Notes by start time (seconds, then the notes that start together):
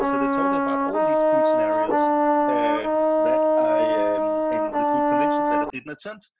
0.00 C#4
0.93 D#4
1.90 D4
2.82 D#4
4.72 D4